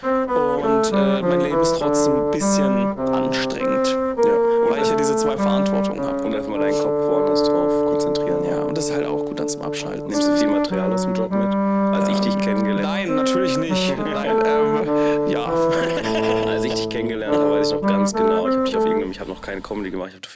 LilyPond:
\new Staff \with { instrumentName = "bassoon" } { \time 4/4 \tempo 4 = 101 c'8 b8 a8 g8 f8 e8 d4 | g4 c4 c'4 ais4 | a4 g4 cis4 d4~ | d1~ |
d4 d'4 fis4 g4~ | g2 c'4 fis8 gis8 | a4 d4 e4 a,4~ | a,4 d4 g8 a8 c'8 a8 | }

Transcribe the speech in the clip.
Und äh, mein Leben ist trotzdem ein bisschen anstrengend. Ja. Und, weil ich ja diese zwei Verantwortungen habe. und einfach mal deinen Kopf woanders drauf konzentrieren. Ja, und das ist halt auch gut dann zum Abschalten. Nimmst du viel Material aus dem Job mit? Als ich dich kennengelernt Nein, natürlich nicht. Nein, ähm, ja. Als ich dich kennengelernt habe, weiß ich noch ganz genau. Ich habe dich auf irgendeinem, ich habe noch keine Comedy gemacht, ich habe dich auf